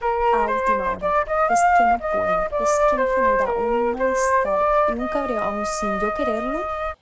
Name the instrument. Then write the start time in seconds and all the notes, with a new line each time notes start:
flute
0.01 A#4
0.47 C5
1.01 D5
1.26 D#5
1.49 F5
2.00 D#5
2.51 D5
2.97 C5
3.45 A#4
3.98 C5
4.44 D5
4.97 D#5